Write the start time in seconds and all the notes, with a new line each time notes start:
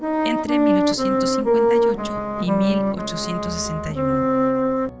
0.00 D#4
0.46 D4
0.96 C4
1.44 A#3
1.97 G#3
2.45 G3
2.96 G#3
3.94 C4